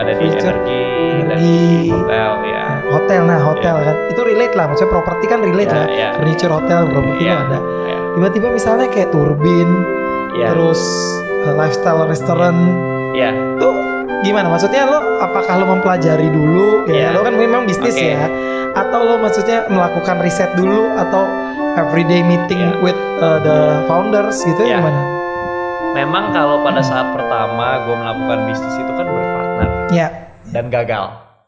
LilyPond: <<
  \new Staff \with { instrumentName = "trumpet" } { \time 4/4 \tempo 4 = 64 g'2 d''2 | e''4 c''4 d''4 e''4 | d''2 c''4 d''4~ | d''4 e''4. f''8 g''4 |
f''4 e''4 d''4 e''4 | fis''4 g''4 a''2 | g''2 a''2~ | a''4 g''4. f''4. | }
  \new Staff \with { instrumentName = "horn" } { \time 4/4 d'4 e'4 a'4 g'8. a'16 | b'4 a'4 g'8 f'8 e'4 | a'4 g'8 f'8 e'4 a'4 | g'1 |
a'4 g'8 a'8 b'4 c''4~ | c''4 d''4 e''4 d''8 c''8 | b'4 c''2. | d''2 c''2 | }
  \new Staff \with { instrumentName = "trombone" } { \time 4/4 b2 a4 b4 | e'2 d'4 c'4~ | c'4 b4 c'2 | b4 c'2 d'4 |
c'8 d'8 e'8 f'8 g'2 | a'4 g'2 fis'4 | g'2 f'2~ | f'2 e'4 a'4 | }
  \new Staff \with { instrumentName = "tuba" } { \time 4/4 g8 fis8 e4 fis4 g4 | gis4 a4 b4 c'4 | f4 g4 a8 g8 f4 | g4 c4 c'4 b4 |
a4 c'4 g4 c'4 | b8 a8 b4 c'4 d'4 | g4 c'4 f'4. e'8 | d'8 c'8 ais4 c'4 f4 | }
>>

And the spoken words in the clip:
ada di Furniture, energi, energi. dan di hotel ya. ya, hotel. Nah hotel kan, itu relate lah. Maksudnya properti kan relate Ya, lah. ya, Furniture, ya. hotel, properti Ya, lo ada. ya. Tiba-tiba misalnya kayak turbin, Ya. terus lifestyle restaurant, Ya. tuh gimana? Maksudnya lo apakah lo mempelajari dulu ya? Iya. Lo kan memang bisnis Oke. ya. Atau lo maksudnya melakukan riset dulu atau everyday meeting Iya. with uh, the founders gitu ya Iya. gimana? Memang kalau pada saat pertama gue melakukan bisnis itu kan berpartner Ya, dan gagal.